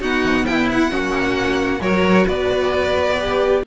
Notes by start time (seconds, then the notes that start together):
0.00 B3 D#4 F#4 F#5
0.45 E4 G5
0.71 F#5
0.90 A#3 C#4 F#4
1.80 F#3 F#4 A#4 C#5
2.26 B3 B4 D5
3.19 G4